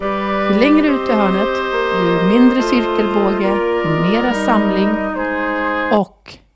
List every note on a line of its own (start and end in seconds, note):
0.00 0.84 G3
0.00 2.56 G4
0.00 0.86 B4
0.00 0.85 D5
0.85 1.71 C4
0.85 3.41 C5
0.85 3.42 D#5
1.71 2.56 A#3
2.56 3.42 A3
2.56 4.29 F4
3.41 3.82 A#3
3.41 5.12 A#4
3.41 4.28 D5
3.82 4.25 G#3
4.26 5.12 G3
4.26 5.97 D#4
4.26 5.15 D#5
5.14 5.97 G#3
5.14 5.97 G#4
5.14 5.97 C5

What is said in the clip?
Ju längre ut i hörnet, ju mindre cirkelbåge, ju mera samling och